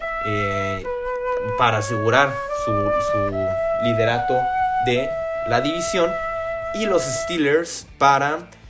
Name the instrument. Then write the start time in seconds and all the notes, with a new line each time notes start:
flute
0.00 E5
0.83 B4
1.66 C#5
2.48 D5
3.31 E5
4.09 F#5
4.94 E5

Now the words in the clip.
eh, para asegurar su, liderato de la división y los Steelers para